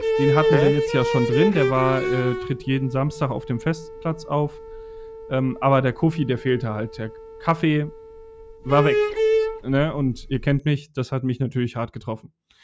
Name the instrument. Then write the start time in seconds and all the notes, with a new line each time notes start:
violin
0.00 A4
0.87 A#4
1.30 A4
1.53 G4
1.75 F#4
2.62 A4
8.69 G#4
9.15 A4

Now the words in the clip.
Den hatten sie Okay. jetzt ja schon drin. Der war, äh, tritt jeden Samstag auf dem Festplatz auf. Ähm, aber der Kofi, der fehlte halt. Der Kaffee war weg. Ne? Und ihr kennt mich, das hat mich natürlich hart getroffen.